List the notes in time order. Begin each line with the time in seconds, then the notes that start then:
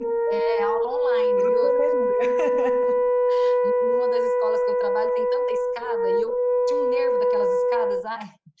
0.00 A#4
0.87 B4
5.81 A#4
6.26 B4